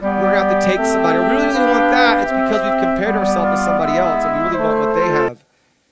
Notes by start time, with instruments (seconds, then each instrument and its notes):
0.00 bassoon G3, clarinet B3, oboe G4, flute D5
0.75 bassoon A3, clarinet C4, flute E5
1.51 bassoon B3, clarinet D4, flute F5
2.25 bassoon C4, clarinet C4, flute E5
3.00 bassoon G3, clarinet B3, flute D5
3.41 oboe F4
3.78 bassoon G#3, oboe E4, flute E5
4.52 clarinet A3, bassoon A3, flute C5
4.95 clarinet F4, oboe A4